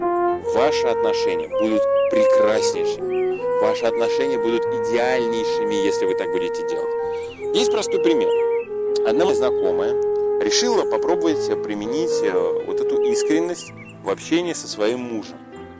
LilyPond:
\new Staff \with { instrumentName = "horn" } { \time 4/4 \tempo 4 = 142 f'4 ais'2~ ais'8 c''8 | cis''4 c''4 ais'8 gis'8 fis'4 | b'4 ais'2.~ | ais'1~ |
ais'4. gis'4 ais'4.~ | ais'8 gis'2.~ gis'8~ | gis'1 | ais'2 gis'2 | }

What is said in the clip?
ваши отношения будут прекраснейшими. Ваши отношения будут идеальнейшими, если вы так будете делать. Есть простой пример– одна моя знакомая решила попробовать применить э, вот эту искренность в общении со своим мужем.